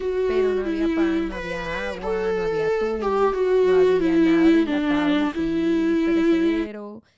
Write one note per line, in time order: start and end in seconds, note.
0.00 0.64 F#4
0.64 1.31 E4
1.31 1.98 B4
2.02 3.02 A4
3.02 3.33 G4
3.33 3.99 F#4
3.99 4.66 E4
4.66 5.32 D4
5.34 6.67 E4